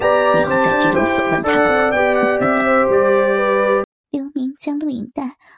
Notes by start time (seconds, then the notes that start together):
0.00 B3 G4 D5 A#5
0.46 C4 C5 A5
0.70 D4
0.95 E4 G5
1.43 D4 A4 D5 F#5
1.68 C4
1.91 B3 G4 G5
2.15 F#5
2.39 C4 E5
2.64 C5
2.89 G3 D5
3.35 B4